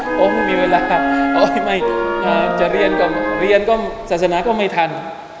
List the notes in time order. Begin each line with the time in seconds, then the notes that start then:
0.00 B3 D#4 G#4 G#5
0.45 C4
0.67 F#5
0.90 C#4 F5
1.78 A#3 F4 A#4 C#5
2.03 G#3
2.23 G3 A#3 D#5
2.44 F3
2.68 D#3 D#4 G#4
2.89 G4 C#5
3.10 G#3 G#4 C5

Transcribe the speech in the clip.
โอ้ไม่มีเวลาโอ้ไม่จะเรียนก็เรียนก็ศาสนาก็ไม่ทัน